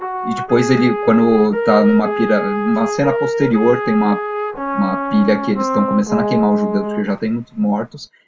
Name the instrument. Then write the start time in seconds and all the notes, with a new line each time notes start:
trombone
0.00 F#4
0.49 G#4
1.52 A#4
2.03 G#4
3.01 A#4
3.53 G#4
4.56 C#4
5.54 C4
6.05 G#3